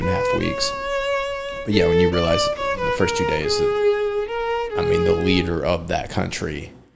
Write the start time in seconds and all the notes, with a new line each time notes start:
0.00 B4
0.40 C#5
1.72 A4
2.12 D5
2.56 C#5
2.77 B4
2.98 A#4
3.42 G#4
4.27 A#4
4.69 G#4